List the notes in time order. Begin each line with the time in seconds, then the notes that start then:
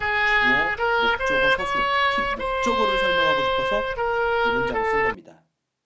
0.00 G#4
0.78 A#4
1.19 C5
1.58 C#5
2.39 C5
3.97 A#4
4.73 A4